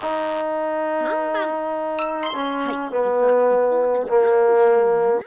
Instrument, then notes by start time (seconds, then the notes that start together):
trombone
0.02 D#4
2.34 C#4
2.91 B3
4.08 A#3